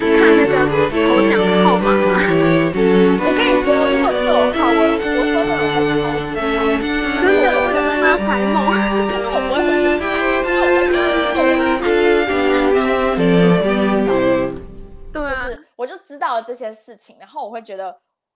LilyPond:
<<
  \new Staff \with { instrumentName = "violin" } { \time 4/4 \tempo 4 = 132 a'4. b'8 cis''4 d''4 | b'4 cis''4 a'4 b'4 | cis''4 d''4 e''4 fis''4~ | fis''2 e''4 fis''4 |
g''4 a''4 ais''2~ | ais''4 a''4 g''4 a''4 | g''2 f''2 | e''4 d''2 c''4 | }
  \new Staff \with { instrumentName = "violin" } { \time 4/4 e'4 fis'8 gis'8 a'2 | g'2 fis'2~ | fis'2 a'2~ | a'1 |
d''1~ | d''2~ d''8 c''4. | d''4 c''8 ais'8 a'4 g'4~ | g'4 a'4 g'2 | }
  \new Staff \with { instrumentName = "viola" } { \time 4/4 cis'4 d'4 e'4 d'4~ | d'4 e'4 cis'4 d'4 | cis'4 b4 e'4 d'4~ | d'2 cis'4 d'4~ |
d'8 g'4 fis'8 g'2~ | g'4 f'4 g'4 f'4~ | f'8 e'16 d'16 e'4 f'4 d'4 | c'4. b16 a16 b4 e'4 | }
  \new Staff \with { instrumentName = "cello" } { \time 4/4 a4 d4 a8 g8 fis4 | g8 fis8 e4 fis4 b4 | ais4 b4 cis'4 d'4 | d2 a4 d'8 cis'8 |
b4 d'4 g2 | ais8 c'8 d'4 e'4 f'4 | ais4 c'4 d'4 b4 | c'4 f4 g4 c4 | }
>>